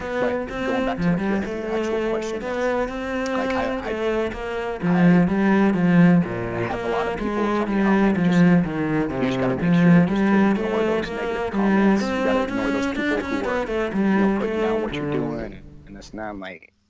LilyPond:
\new Staff \with { instrumentName = "cello" } { \time 4/4 \tempo 4 = 125 b4 c'4 f8 g8 a4~ | a4 b4 c'2 | a4 ais4 f4 g4 | f4 ais,4 ais4 gis4 |
g4 f4 dis4 c4 | f4 g4 a4 ais4 | g4 c'4 cis'4 d'8 cis'8 | b8 a8 g4 a4 d4 | }